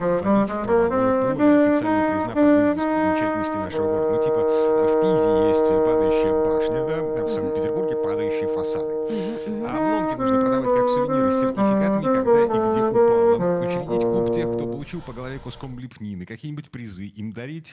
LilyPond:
\new Staff \with { instrumentName = "bassoon" } { \time 4/4 \tempo 4 = 130 f8 g8 gis8 ais8 c'4 d'4 | dis'4 d'4 dis'2 | dis1~ | dis1~ |
dis1~ | dis4 dis'4 c'4 b4 | c'4 g4 c'8 ais8 a4 | ais4 f4 ais,2 | }